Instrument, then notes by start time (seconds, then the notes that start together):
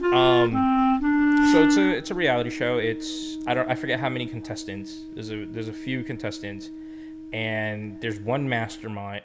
clarinet
0.00 F4
0.50 C4
0.99 D4
1.94 D#4